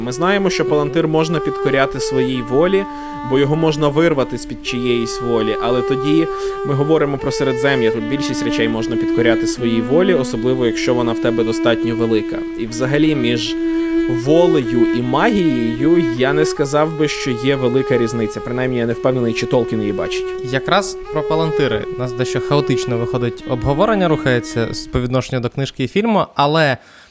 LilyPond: \new Staff \with { instrumentName = "viola" } { \time 4/4 \tempo 4 = 77 fis'4. g'4 a'8 d'4~ | d'2 g'2~ | g'4~ g'16 a'4 d'4 e'8.~ | e'16 b4 e'2~ e'8.~ |
e'16 dis'4 e'4 fis'8 e'8 dis'8.~ | dis'16 e'8 fis'8 gis'2~ gis'8.~ | gis'16 fis'2~ fis'8. gis'4 | fis'2 dis'2 | }